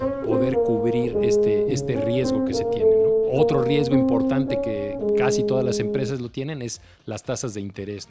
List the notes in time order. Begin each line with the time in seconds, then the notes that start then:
0.00 C#4
0.31 C4
0.53 A#3
1.13 G#3
1.67 C#3
1.94 C#4
2.23 C4
2.53 A#3
2.78 A3
3.35 A#3
3.90 C4
4.47 C#4
4.99 G#3